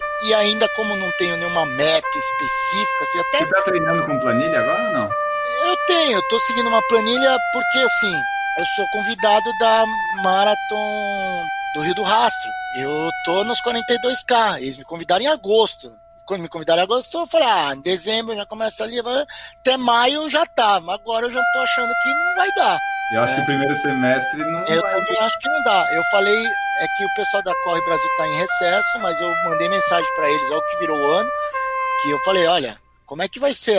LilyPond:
\new Staff \with { instrumentName = "trumpet" } { \time 4/4 \tempo 4 = 59 d''2 c''4. d''8 | dis''4 d''4 c''4 f''4 | g''4 a''4 g''2 | fis''2 e''2~ |
e''1~ | e''4 f''4 g''2 | e''4 f''4 g''4 c''4 | f''8 e''8 d''8 c''8 d''4 c''4 | }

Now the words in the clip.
e ainda como não tenho nenhuma meta específica, assim, até. Você está treinando com planilha agora ou não? Eu tenho, eu estou seguindo uma planilha porque assim eu sou convidado da Marathon do Rio do Rastro. Eu tô nos 42K. Eles me convidaram em agosto. Quando me convidaram em agosto, eu falei, ah, em dezembro já começa ali, até maio já tá. Agora eu já tô achando que não vai dar. Eu acho né? que o primeiro semestre não eu vai. Eu também acho que não dá. Eu falei, é que o pessoal da Corre Brasil tá em recesso, mas eu mandei mensagem para eles logo que virou o ano, que eu falei, olha, como é que vai ser